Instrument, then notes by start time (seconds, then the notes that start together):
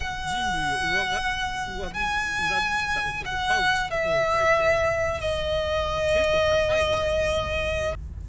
violin
0.00 F#5
1.93 G#5
3.25 F#5
3.90 E5
5.21 D#5